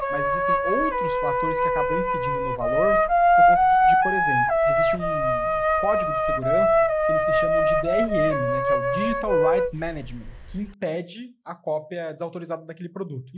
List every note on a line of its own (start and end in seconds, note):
0.00 0.91 C#5
0.91 2.57 B4
2.59 3.07 D#5
3.08 3.55 F5
3.55 4.01 F#5
4.01 4.48 G#5
4.48 4.96 E5
4.98 6.41 D#5
6.41 6.87 E5
6.87 7.83 D#5
7.83 8.07 E5
8.08 8.30 D#5
8.30 9.25 C#5
9.25 9.73 B4